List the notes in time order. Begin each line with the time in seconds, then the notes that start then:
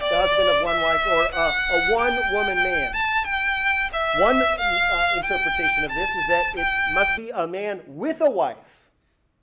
0.00 D5
0.66 E5
1.32 F#5
1.97 G5
2.93 A5
3.24 G5
3.92 E5
4.57 F5
5.22 G5
5.88 A5
6.56 G5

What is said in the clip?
the husband of one wife or uh, a one woman man. One uh, interpretation of this is that it must be a man with a wife.